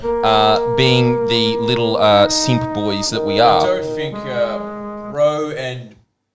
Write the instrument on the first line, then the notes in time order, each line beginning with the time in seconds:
bassoon
0.01 A#3
2.11 D#4
3.10 D#3
4.11 G#3